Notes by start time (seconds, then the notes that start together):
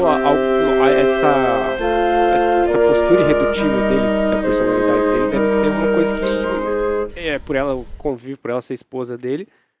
0.00 C4 G4 C5 E5
1.78 A3 F4 F5
2.66 A#3 A#4 D5
3.11 G#3
3.54 G3 D#4 D#5
4.42 G#3 G#4 C5
5.30 G3 A#4
6.19 G#3 C5
6.63 G#4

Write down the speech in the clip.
algum, essa essa postura irredutível dele, da personalidade dele, deve ser uma coisa que, é, por ela convive, por ela ser esposa dele,